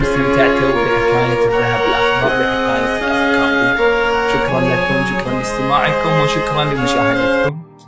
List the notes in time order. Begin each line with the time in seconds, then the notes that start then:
0.00 C#4 F4 G#4 C#5
0.74 A#3 A#4
1.48 A#4 C#5 F#5
2.25 C4 G#4 D#5
2.99 C#4 F5
3.76 A#3 A#4 C#5
4.12 F#5
4.47 F3 G#4 G#5
4.87 F#3
5.24 G#3 C5 D#5
6.74 C#4 C#5 F5
7.14 C5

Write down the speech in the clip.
استمتعتوا بحكاية الذهب الأخضر بحكاية الأفوكادو شكرا لكم شكرا لاستماعكم وشكرا لمشاهدتكم